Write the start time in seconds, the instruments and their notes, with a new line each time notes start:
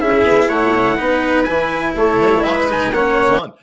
0.00 bassoon C#4, cello E4, viola G#4, trumpet E5
0.22 bassoon B3
0.48 bassoon A3, viola C#5, trumpet F#5
0.95 bassoon B3, cello D#4, viola B4
1.44 bassoon E3, cello E4, trumpet G#5
1.94 bassoon A3, viola A4, trumpet C#5
2.43 bassoon G#3, viola B4, trumpet E5
2.69 cello D#4, trumpet G#5
2.91 bassoon A#3, cello C#4, viola C#5, trumpet F#5